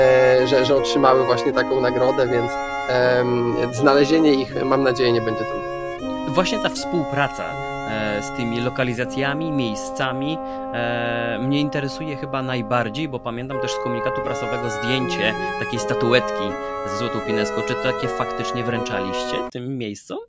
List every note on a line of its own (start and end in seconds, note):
0.00 0.34 C#4
0.00 0.36 C#4
0.00 0.74 G#4
0.00 0.36 F5
0.36 0.73 C4
0.36 0.73 D#4
0.36 0.75 D#5
0.73 1.48 A#3
0.73 1.48 F4
0.73 1.51 A#4
0.73 1.51 C#5
1.48 2.23 C4
1.48 2.25 D#4
1.48 2.98 G#4
1.48 2.25 D#5
2.25 3.72 C#4
2.25 2.99 C#4
2.25 3.00 F5
2.98 3.74 F#3
2.98 3.73 A#4
2.98 4.51 D#5
3.72 4.48 G#3
3.72 4.47 C4
3.72 13.48 G#4
4.48 5.98 C#3
4.48 6.00 F4
4.48 5.98 C#5
5.98 6.75 C4
5.98 6.76 D#4
5.98 6.73 D#5
6.75 7.50 C#4
6.75 8.97 C#4
6.75 8.99 F5
7.50 9.00 C#3
8.97 14.23 G#3
8.97 13.47 C4
8.97 14.24 D#5
13.50 17.99 G#4
13.50 14.23 C5
14.23 14.98 C#4
14.23 15.73 C#5
14.23 14.62 F5
14.62 14.99 F#5
14.98 15.35 F3
14.98 15.74 G#5
15.36 15.74 F#3
15.74 16.49 G#3
15.74 16.49 C5
15.74 16.48 D#5
16.48 17.24 C#4
16.48 17.24 C#5
16.48 18.73 E5
17.24 17.99 G#3
17.24 18.02 B4
17.99 18.74 A#3
17.99 19.49 F#4
17.99 18.74 C#5
18.74 19.50 B3
18.74 19.49 B4
18.74 19.49 D#5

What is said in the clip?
że, że otrzymały właśnie taką nagrodę, więc znalezienie ich mam nadzieję nie będzie trudne. Właśnie ta współpraca E, z tymi lokalizacjami, miejscami e, mnie interesuje chyba najbardziej, bo pamiętam też z komunikatu prasowego zdjęcie takiej statuetki ze Złotą Pineską. Czy takie faktycznie wręczaliście tym miejscom?